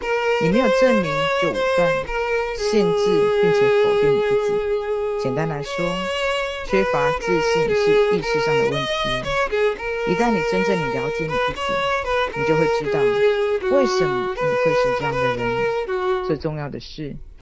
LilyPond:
\new Staff \with { instrumentName = "violin" } { \time 4/4 \tempo 4 = 117 ais'4 c''4 cis''4 c''4 | ais'4 gis'2.~ | gis'2. cis''4~ | cis''4 b'4 ais'4 gis'4 |
ais'4 dis''4 cis''8 gis'8 ais'4~ | ais'2 b'8 cis''4 b'8 | ais'4 gis'4. fis'4. | b'4~ b'16 ais'16 b'8 ais'4 fis'4 | }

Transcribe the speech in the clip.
你没有证明就武断、限制并且否定你自己。简单来说，缺乏自信是意识上的问题。一旦你真正你了解你自己，你就会知道为什么你会是这样的人。最重要的是，